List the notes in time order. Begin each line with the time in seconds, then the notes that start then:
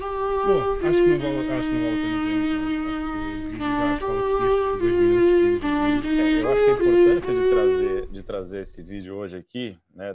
0.00 G4
0.81 F4
1.19 D#4
3.59 D4
4.00 G4
4.79 F4
5.62 D4
6.03 D#4
6.43 G#4
6.80 F4
7.23 F#4